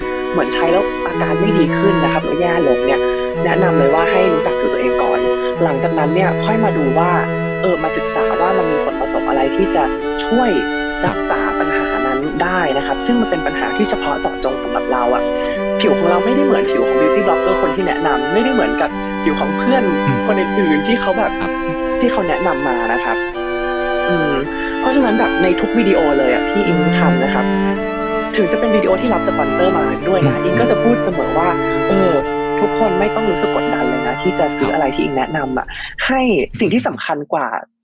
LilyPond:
<<
  \new Staff \with { instrumentName = "violin" } { \time 4/4 \tempo 4 = 54 b'4. cis''8 dis''4 e''4 | dis''4 e''2.~ | e''4 fis''4 e''4 fis''4~ | fis''4 d''2 e''4 |
fis''4 g''2. | a''4 g''4 a''8 g''8 f''4~ | f''4 e''8 d''8 e''4 d''4 | e''4 f''2. | }
  \new Staff \with { instrumentName = "violin" } { \time 4/4 fis'4 gis'8 ais'8 b'2~ | b'2. cis''4 | a'2 g'4 fis'4~ | fis'2 b'4 c''8 b'8 |
a'4 b'2 c''4~ | c''4 d''4 a'2~ | a'2~ a'8 g'8 f'4 | a'1 | }
  \new Staff \with { instrumentName = "viola" } { \time 4/4 dis'4 e'4 fis'4 gis'4 | fis'4 gis'2 a'4 | e'4 d'2 cis'4~ | cis'4 d'4 g'2 |
d'2. e'4 | f'2 e'2 | d'2 cis'4 a4 | e'4 d'2. | }
  \new Staff \with { instrumentName = "cello" } { \time 4/4 b4 e4 b4 e8 a8 | b4 e2 a8 b8 | cis'4 d'2 ais4~ | ais4 b4 g4 c'4 |
d'4 g2 c'4 | f'4 b4 cis'4 d'4 | f8 g8 a4 a,4 d4 | cis4 d2. | }
>>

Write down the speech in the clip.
เหมือนใช้แล้วอาการไม่ดีขึ้นนะครับหรือแย่ลงเนี่ยแนะนำเลยว่าให้รู้จักผิวตัวเองก่อนหลังจากนั้นเนี่ยค่อยมาดูว่าเออมาศึกษาว่ามันมีส่วนผสมอะไรที่จะช่วยรักษาปัญหานั้นได้นะครับ ซึ่งมันเป็นปัญหาที่เฉพาะเจาะจงสำหรับเราอะผิวของเราไม่ได้เหมือนผิวของบิวตี้บล็อกเกอร์คนที่แนะนำไม่ได้เหมือนกับผิวของเพื่อนอืมคนอื่น ๆ ที่เขาแบบครับที่เขาแนะนำมานะครับอืมเพราะฉะนั้นแบบในทุกวิดีโอเลยอะที่อิงทำนะครับถึงจะเป็นวิดีโอที่รับสปอนเซอร์มาด้วยนะอืมอิงก็จะพูดเสมอว่าเออทุกคนไม่ต้องรู้สึกกดดันเลยนะ ที่จะซื้อครับอะไรที่อิงแนะนำอะให้สิ่งที่สำคัญกว่า